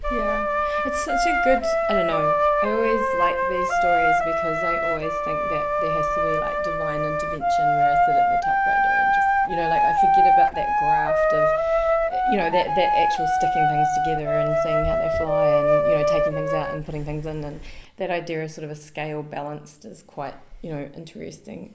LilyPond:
\new Staff \with { instrumentName = "flute" } { \time 4/4 \tempo 4 = 114 d''2 f''4 e''4 | d''4 c''2 f''4 | e''4. d''2~ d''8~ | d''2 f''2 |
g''2 gis''4 g''4 | gis''4 dis''4 e''4 fis''8 gis''16 a''16 | gis''4 fis''2 e''4~ | e''4 d''2 cis''4 | }